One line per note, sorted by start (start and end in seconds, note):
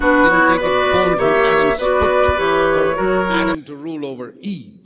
0.00 1.17 B3
0.00 0.29 D4
0.00 0.56 F#4
0.00 0.29 B4
0.29 0.58 E4
0.29 0.59 C#5
0.56 1.16 F#4
0.56 1.16 B4
0.56 1.20 D5
1.16 1.77 A#3
1.16 1.76 G4
1.16 1.77 C#5
1.16 1.79 E5
1.77 2.37 B3
1.77 2.36 F#4
1.77 2.96 B4
1.77 2.38 D5
2.36 2.98 E3
2.36 2.94 G4
2.36 3.55 C#5
2.94 3.55 F#3
2.94 3.24 F#4
2.94 3.55 A#4
3.29 3.55 E4